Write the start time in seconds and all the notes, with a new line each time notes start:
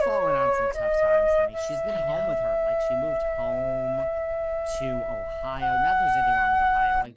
0.00 C#5
0.74 D#5
1.46 E5
5.59 F#5